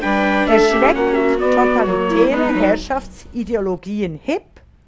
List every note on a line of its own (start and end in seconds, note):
0.00 0.47 G3
0.00 0.68 D4
0.00 0.48 B4
0.00 0.47 G5
0.47 0.93 A3
0.47 0.71 A4
0.47 0.93 E5
0.68 1.37 C#4
0.68 0.94 G4
0.94 1.40 A#3
0.94 2.09 F#4
0.94 1.14 F#5
1.14 1.37 E5
1.37 1.83 B3
1.37 1.86 B3
1.37 1.83 D5
1.83 2.29 F#3
1.83 2.31 A#3
1.83 2.29 C#5
2.09 2.31 E4
2.29 2.52 G#3
2.29 2.54 B3
2.29 2.77 D#4
2.29 2.78 B4
2.54 2.77 F#3
2.54 2.78 D#4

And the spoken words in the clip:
erschreckend totalitäre Herrschaftsideologien hip,